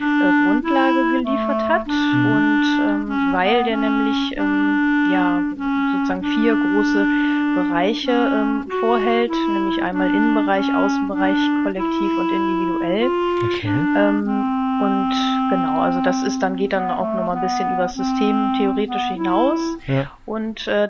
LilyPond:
\new Staff \with { instrumentName = "clarinet" } { \time 4/4 \tempo 4 = 97 d'4 e'4 a4 d'4~ | d'4 cis'8 b8 cis'4 d'4~ | d'4 cis'4 d'2~ | d'4 cis'4 fis'4 e'4 |
d'4 cis'4 d'4 e'4~ | e'4 f'4 d'4 c'4~ | c'2. b8 a8 | b4 c'4. b8 e'4 | }